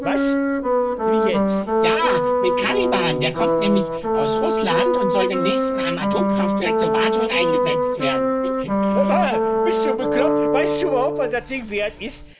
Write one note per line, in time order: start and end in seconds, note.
0.00 0.62 C#4
0.62 0.95 B3
0.98 1.31 A3
1.32 1.65 G3
1.65 1.99 A3
1.99 2.65 B3
2.65 3.32 B2
3.33 3.99 E3
4.02 4.66 A3
4.66 5.31 B3
5.31 5.97 C4
6.00 6.63 G3
6.63 7.29 A3
7.29 7.96 B3
7.99 8.65 C4
8.67 9.29 G3
9.29 9.96 A3
9.99 11.32 D3